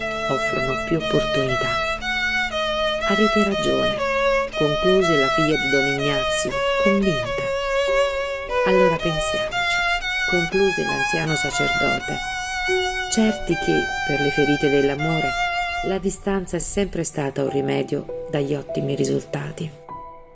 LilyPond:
\new Staff \with { instrumentName = "violin" } { \time 4/4 \tempo 4 = 120 e''2 dis''4 e''4 | fis''4 dis''4 e''4 dis''4 | cis''4 dis''4 e''4 fis''4 | dis''4 cis''4 dis''8 cis''4.~ |
cis''4 b'4 dis''4 f''4 | fis''4 gis''4. fis''8 f''4 | fis''2. g''4~ | g''2 f''2 | }